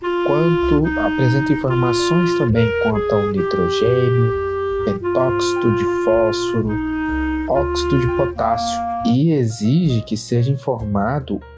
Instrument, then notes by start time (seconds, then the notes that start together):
clarinet
0.02 F4
0.82 D#4
1.67 F4
2.52 A#4
2.92 G#4
3.34 G4
5.00 F4
6.65 D#4
7.52 F4
8.33 A#3